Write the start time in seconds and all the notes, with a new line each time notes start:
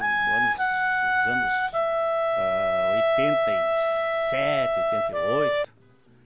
0.00 G#5
0.57 F#5
1.72 E5
5.11 D5